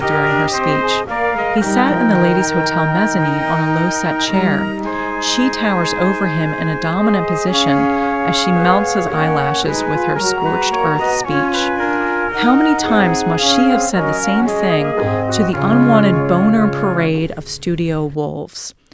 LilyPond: <<
  \new Staff \with { instrumentName = "flute" } { \time 4/4 \tempo 4 = 112 dis''2 f''4 g''4~ | g''1 | ais''4 gis''2.~ | gis''4 dis''4 f''2~ |
f''4 fis''4 gis''4 ais''4~ | ais''4 gis''2 fis''4~ | fis''4 f''4 dis''8 f''16 fis''16 dis''4~ | dis''4 cis''2. | }
  \new Staff \with { instrumentName = "trumpet" } { \time 4/4 ais'4 c''4 d''8 dis''8 ais'4~ | ais'1~ | ais'4 c''2.~ | c''2 cis''2~ |
cis''2 b'4 ais'8 b'8 | cis''8 dis''8 cis''8 b'8 ais'2 | gis'2 ais'4 gis'4~ | gis'8 fis'8 f'2. | }
  \new Staff \with { instrumentName = "saxophone" } { \time 4/4 g'4. gis'8 ais'4 dis'4~ | dis'1~ | dis'1~ | dis'4 gis'2.~ |
gis'4 cis'4 dis'8 f'8 fis'4~ | fis'4 f'2 dis'4~ | dis'4 cis'8 c'8 cis'4. ais8 | c'4 gis2. | }
  \new Staff \with { instrumentName = "double bass" } { \time 4/4 dis'8 d'8 c'4 ais8 gis8 g8 f8 | dis2 dis'2 | g4 gis2.~ | gis2 cis'2 |
b4 ais4 gis4 fis8 gis8 | ais8 b8 cis'4 d'4 dis'4 | c'4 cis'4 fis4 gis4 | gis,4 cis2. | }
>>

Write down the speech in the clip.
during her speech. He sat in the ladies' hotel mezzanine on a low set chair. She towers over him in a dominant position as she melts his eyelashes with her scorched earth speech. How many times must she have said the same thing to the unwanted boner parade of studio wolves?